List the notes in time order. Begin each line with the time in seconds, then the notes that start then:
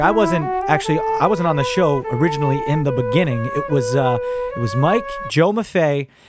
0.02 E4
0.40 F#4
0.61 G4
0.84 A4
1.20 B4
2.03 A4
2.85 B4
3.29 C#5
3.68 B4
4.50 C#5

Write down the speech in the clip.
I wasn't actually I wasn't on the show originally in the beginning. It was uh, it was Mike, Joe Maffei,